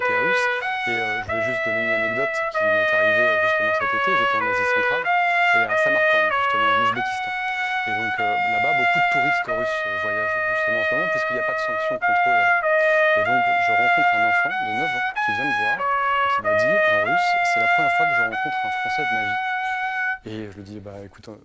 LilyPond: \new Staff \with { instrumentName = "trumpet" } { \time 4/4 \tempo 4 = 95 b'4 fis''4 e''2 | dis''2 cis''4 b'4 | f''4 dis''4 cis''4 fis''4~ | fis''4 f''2 dis''4~ |
dis''2. f''4 | dis''4 f''2 fis''4 | gis''4 cis''4 dis''4 f''4~ | f''4 fis''2. | }